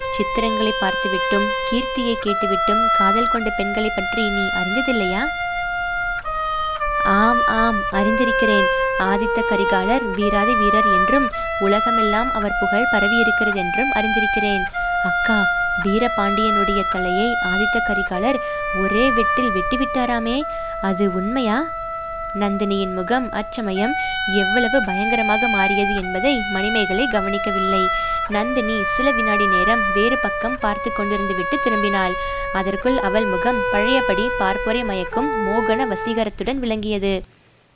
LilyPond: \new Staff \with { instrumentName = "oboe" } { \time 4/4 \tempo 4 = 53 c''2 e''4 f''4~ | f''4. dis''8 d''4 c''4 | ais'4 d''4 e''4 f''4 | g''4 f''4 e''4 f''4 |
d''2 e''2~ | e''4 fis''4 g''4 fis''4 | e''4 d''2 cis''4~ | cis''4 b'2 a'4 | }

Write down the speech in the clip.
சித்திரங்களை பார்த்துவிட்டும் கீர்த்தியை கேட்டுவிட்டும் காதல் கொண்ட பெண்களை பற்றி நீ அறிந்ததில்லையா? ஆம் ஆம் அறிந்திருக்கிறேன். ஆதித்த கரிகாலர் வீராதி வீரர் என்றும் உலகமெல்லாம் அவர் புகழ் பரவியிருக்கிறது என்றும் அறிந்திருக்கிறேன். அக்கா வீரபாண்டியனுடைய தலையை ஆதித்த கரிகாலர் ஒரே வெட்டில் வெட்டிவிட்டாராமே? அது உண்மையா? நந்தினியின் முகம் அச்சமயம் எவ்வளவு பயங்கரமாக மாறியது என்பதை மணிமேகலை கவனிக்கவில்லை. நந்தினி சில வினாடி நேரம் வேறு பக்கம் பார்த்து கொண்டிருந்து விட்டு திரும்பினாள். அதற்குள் அவள் முகம் பழையபடி பார்ப்போரை மயக்கும் மோகன வசீகரத்துடன் விளங்கியது.